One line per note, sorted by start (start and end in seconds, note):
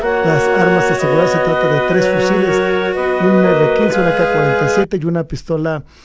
0.00 0.97 A#3
0.00 3.88 F#4
0.00 1.49 C#5
0.00 0.98 F#5
0.98 1.95 B3
0.98 1.95 D#5
1.49 2.46 B4
1.97 2.95 F#3
1.97 2.94 C#5
2.46 2.94 A#4
2.94 3.42 B3
2.94 4.84 B4
2.94 3.91 D#5
3.42 3.89 A#3
3.89 4.84 G#3
3.89 4.84 G#4
3.89 4.84 F5